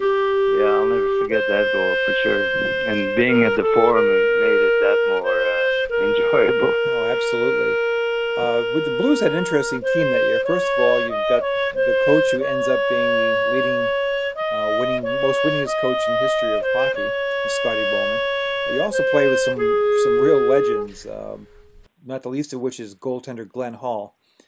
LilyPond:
\new Staff \with { instrumentName = "clarinet" } { \time 4/4 \tempo 4 = 92 g'2 c''2~ | c''4 ais'8 a'8 ais'2 | c''4 ais'2.~ | ais'2. c''4 |
cis''4 dis''8 cis''8 c''4 cis''4~ | cis''2 dis''4 cis''4 | dis''4. c''8 cis''2~ | cis''4 c''4 gis'2 | }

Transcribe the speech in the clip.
Yeah, I'll never forget that goal for sure. And being at the forum made it that more uh, enjoyable. Oh, absolutely. Uh, with the Blues had an interesting team that year. First of all, you've got the coach who ends up being the leading, uh, winning, most winningest coach in history of hockey, Scotty Bowman. You also play with some some real legends, um, not the least of which is goaltender Glenn Hall.